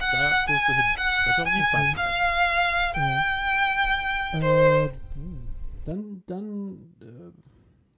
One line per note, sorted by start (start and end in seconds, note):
0.00 0.47 F#5
0.47 0.96 G#5
0.97 1.45 F#5
1.45 1.94 G#5
1.96 2.93 F5
2.93 4.41 G5
4.41 4.90 C5